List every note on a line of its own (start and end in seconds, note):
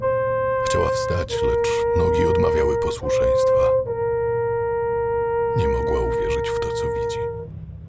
0.00 1.29 C5
1.29 3.01 A#4
3.01 3.86 C5
3.86 7.50 A#4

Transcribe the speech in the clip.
Chciała wstać, lecz nogi odmawiały posłuszeństwa. Nie mogła uwierzyć w to, co widzi.